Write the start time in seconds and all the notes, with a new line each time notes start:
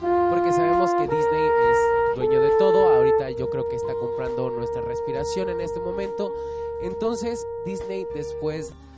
0.01 F4
1.08 A#4
2.19 A4
3.25 A#4